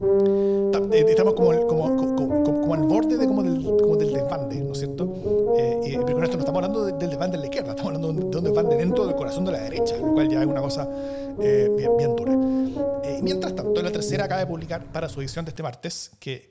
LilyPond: \new Staff \with { instrumentName = "tuba" } { \time 4/4 \tempo 4 = 132 g2 a4 ais4 | c'4 d'4 dis'4 c'4 | gis4 cis'4 cis4 fis8 gis8 | ais4 b4 cis'2~ |
cis'2 fis8 gis8 ais8 b8 | cis'4. ais8 dis'4 cis'4~ | cis'4 gis4 ais4 c'4 | cis'4 fis4 gis4 cis4 | }